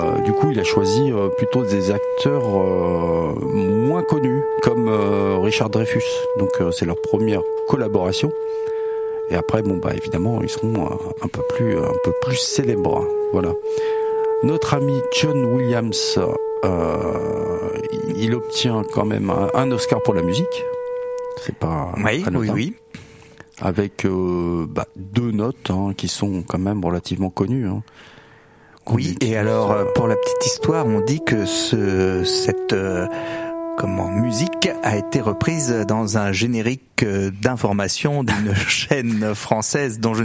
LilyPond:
\new Staff \with { instrumentName = "horn" } { \time 4/4 \tempo 4 = 53 g'8 a'8 b'2 a'4~ | a'4 b'4 a'2~ | a'2 b'4 gis'4 | a'4 b'4 a'2~ |
a'4 b'2 a'4~ | a'1~ | a'2 b'4 a'8 e'8 | fis'4 e'2. | }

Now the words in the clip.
du coup, il a choisi plutôt des acteurs moins connus, comme Richard Dreyfus. Donc, c'est leur première collaboration. Et après, bon bah évidemment, ils seront un peu plus un peu plus célèbres. Voilà. Notre ami John Williams, euh, il obtient quand même un, Oscar pour la musique. C'est pas oui, oui, oui. Avec euh, bah, deux notes hein, qui sont quand même relativement connues. Hein. Oui, et alors euh, pour la petite histoire, on dit que ce, cette comment musique a été reprise dans un générique euh, d'information d'une chaîne française dont je